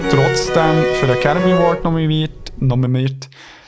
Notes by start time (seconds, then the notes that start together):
0.00 F#3 C#4 A#4 F#5
0.25 F#4
0.44 B3 B4 D#5
1.36 F#3 C#5
1.59 A#4